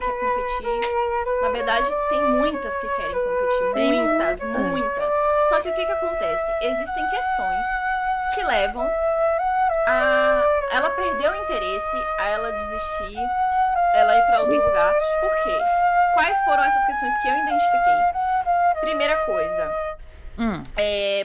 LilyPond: \new Staff \with { instrumentName = "flute" } { \time 4/4 \tempo 4 = 96 b'4 ais'4 b'8 cis''8 d''4 | cis''4 b'4 e''4 cis''4 | d''4 e''2 fis''4~ | fis''2 e''4 fis''8 e''8 |
d''4 cis''4 dis''2~ | dis''4 fis''4 f''4 d''4 | dis''4 f''4 g''4 gis''4 | f''4 fis''8 f''8 dis''2 | }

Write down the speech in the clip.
quer competir. Na verdade, tem muitas que querem competir. Tem muitas, muita. muitas. Só que o que, que acontece? Existem questões que levam a ela perder o interesse, a ela desistir, ela ir para outro lugar. Por quê? Quais foram essas questões que eu identifiquei? Primeira coisa, hum. é,